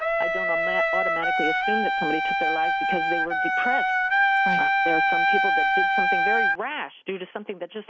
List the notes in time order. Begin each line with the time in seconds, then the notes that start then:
0.00 E5
1.22 F#5
1.62 G5
3.29 F#5
4.10 G5